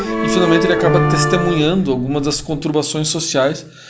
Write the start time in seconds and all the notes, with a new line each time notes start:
0.00 A3 E4
0.06 A4 C#5
0.80 D3 F4 D5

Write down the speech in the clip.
E finalmente ele acaba testemunhando algumas das conturbações sociais